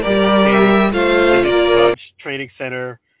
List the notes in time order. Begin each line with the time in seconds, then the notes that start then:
0.00 G3 G4 A#4 D5
0.52 E5
0.92 A3 F4 C5 F5
1.43 A#3 A#4 D5